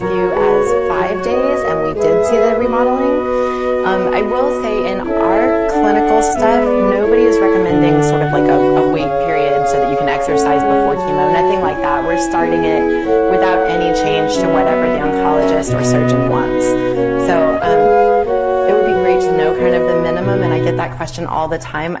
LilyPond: <<
  \new Staff \with { instrumentName = "flute" } { \time 4/4 \tempo 4 = 92 cis''2 dis''4 e''4 | dis''2.~ dis''8. e''16~ | e''8. fis''4 e''8 d''8 cis''4 fis''16~ | fis''4.~ fis''16 f''2 fis''16~ |
fis''8. a''4 gis''2~ gis''16 | fis''2 e''4 fis''8 e''8 | dis''4 b'4 cis''8 dis''8 f''4 | fis''2 dis''4 b'4 | }
  \new Staff \with { instrumentName = "horn" } { \time 4/4 ais'8 b'8 cis''2 b'4~ | b'2.~ b'8. a'16~ | a'4.~ a'16 b'4 a'4~ a'16~ | a'8. b'4 cis''2~ cis''16~ |
cis''2. gis'4 | cis''4 b'2 ais'4 | fis'2. b'4 | cis''4 b'8 ais'8 b'4 fis'4 | }
  \new Staff \with { instrumentName = "viola" } { \time 4/4 fis'2. gis'4 | fis'2.~ fis'8. e'16~ | e'8. d'4 b4 e'4 d'16~ | d'8. fis'4 gis'2 cis'16~ |
cis'8. fis'4~ fis'16 e'2~ | e'4 dis'4 cis'8 b8 cis'4 | b4 dis'4 cis'4 gis'4 | fis'2. dis'4 | }
  \new Staff \with { instrumentName = "tuba" } { \time 4/4 fis8 gis8 ais8 fis8 b8 ais8 gis8 ais8 | b2.~ b8. cis'16~ | cis'8. d'4 gis4 a4 d16~ | d8. d'4 cis'2 a16~ |
a16 gis8 fis4 cis'4~ cis'16 b4 | a4. gis8 fis2 | b,4 b4 ais4 gis4 | ais4 fis4 b4 b,4 | }
>>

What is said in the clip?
few as five days, and we did see the remodeling. Um, I will say in our clinical stuff, nobody is recommending sort of like a, a wait period so that you can exercise before chemo. Nothing like that. We're starting it without any change to whatever the oncologist or surgeon wants. So um, it would be great to know kind of the minimum, and I get that question all the time.